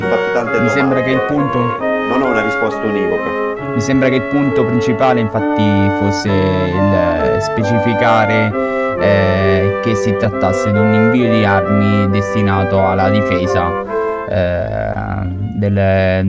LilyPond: <<
  \new Staff \with { instrumentName = "trumpet" } { \time 4/4 \tempo 4 = 134 fis''4 f''4 dis''4 cis''4 | dis''4 f''4 dis''2 | e''1 | fis''2 a''2~ |
a''4 g''4 f''4 e''4 | d''2. e''4 | f''4 d''4 e''4 d''4 | g''8 f''8 e''4 d''4 c''4 | }
  \new Staff \with { instrumentName = "horn" } { \time 4/4 cis''2 c''4 ais'4 | gis'1~ | gis'2 a'2~ | a'2 cis''4 d''4 |
e''4 d''2 c''4~ | c''4 b'2 c''4~ | c''4 d''4. c''8 b'4 | d''4 c''4. b'8 a'4 | }
  \new Staff \with { instrumentName = "trombone" } { \time 4/4 ais'4 gis'4. fis'8 f'4 | dis'4 cis'2 c'4 | cis'1 | d'2 e'4 f'4 |
a'4 d'2 g'4 | a'4 g'2. | a'4 g'2.~ | g'2 f'4 e'4 | }
  \new Staff \with { instrumentName = "tuba" } { \time 4/4 fis4 cis'4 gis4 ais4 | c'4 cis'4 gis2 | cis4 cis'4 a2 | d'2 d4 d'4 |
a4 b2 c'4 | f4 g2 c'8 b8 | a4 b4 c'4 g4 | b4 c'4 g4 a4 | }
>>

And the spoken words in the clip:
ho fatto tante mi domande. sembra che il punto... Non ho una risposta univoca. Mi sembra che il punto principale infatti fosse il specificare eh, che si trattasse di un invio di armi destinato alla difesa eh, del,